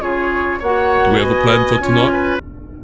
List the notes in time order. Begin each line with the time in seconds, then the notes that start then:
0.00 C#3 F4 G#4 C#5
0.59 A#3 F#4 C#5 F#5
1.17 B3 D#5 G#5
1.79 C#4 F4 C#5
2.12 B4